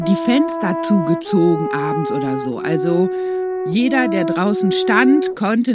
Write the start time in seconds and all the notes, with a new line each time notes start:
0.00 E4
1.25 G#4
2.51 F#4
3.79 E4
4.40 F#4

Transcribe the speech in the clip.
die Fenster zugezogen abends oder so. Also jeder, der draußen stand, konnte